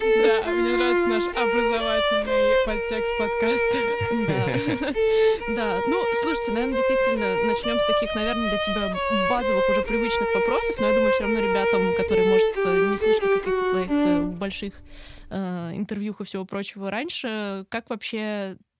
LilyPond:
\new Staff \with { instrumentName = "violin" } { \time 4/4 \tempo 4 = 134 a'4 f'2 ais'4 | d''4 c''4 ais'2~ | ais'2. a'4 | ais'2. c''4 |
ais'4 d''4 dis''2 | cis''4 c''4 ais'2 | c''4 ais'2 a'4 | g'4 a'8 g'8 fis'4 d'4 | }